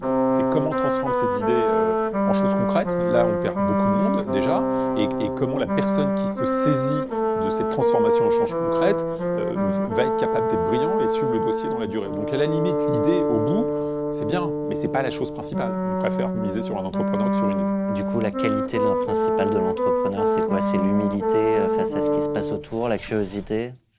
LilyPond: \new Staff \with { instrumentName = "bassoon" } { \time 4/4 \tempo 4 = 85 c4 c'8 b8 a4 g4 | f4 g4 c2 | g4 c'4 a4 ais4 | e4 f8 g8 a2~ |
a4 d2.~ | d2 fis2 | g2 c'8 b8 a4 | b8 a8 g4 a4 d4 | }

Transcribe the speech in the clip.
C'est comment on transforme ces idées euh, en choses concrètes. Là, on perd beaucoup de monde déjà. Et, comment la personne qui se saisit de cette transformation en choses concrètes euh, va être capable d'être brillant et suivre le dossier dans la durée. Donc, à la limite, l'idée, au bout, c'est bien, mais c'est pas la chose principale. On préfère miser sur un entrepreneur que sur une idée. Du coup, la qualité principale de l'entrepreneur, c'est quoi? C'est l'humilité face à ce qui se passe autour, la curiosité?